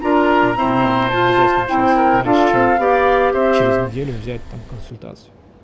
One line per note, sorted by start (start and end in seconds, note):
0.00 0.56 D4
0.00 0.55 F4
0.00 0.57 A#4
0.00 1.09 A#5
0.55 1.10 C4
0.55 1.11 E4
0.55 1.95 C5
1.09 1.67 F4
1.09 1.66 F4
1.09 1.64 A5
1.66 2.24 C4
1.66 2.22 E4
1.66 2.24 G5
1.95 2.23 A#4
2.23 2.52 D4
2.23 2.78 F4
2.23 2.80 A4
2.23 3.32 F5
2.52 2.77 C4
2.77 3.33 B3
2.77 3.89 G4
2.77 3.33 D5
3.32 3.88 C4
3.32 3.88 C5
3.32 3.88 E5